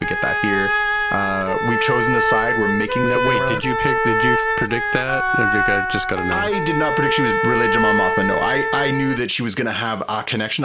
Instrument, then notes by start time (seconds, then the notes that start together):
oboe
0.00 G#4
1.46 A4
2.88 B4
3.62 A4
4.69 G#4
5.05 F#4
6.14 G#4
6.50 A4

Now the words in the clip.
We get that here. Uh, we've chosen a side. We're making. No, something wait, did it. you pick? Did you predict that? Or did I just got to know? I did not predict she was related to Mon Mothma. No, I, I knew that she was going to have a connection.